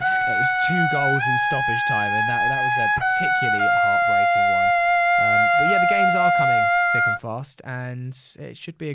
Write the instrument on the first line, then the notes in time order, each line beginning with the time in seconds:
trumpet
0.00 F#5
1.19 G#5
3.00 F#5
3.59 F5